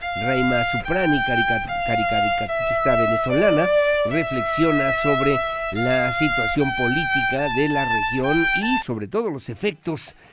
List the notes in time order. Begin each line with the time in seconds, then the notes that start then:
0.00 F5
0.84 G5
1.68 F5
2.48 E5
3.29 D5
4.10 E5
5.75 F5
6.59 G5
7.37 A5
8.23 G5
8.62 A5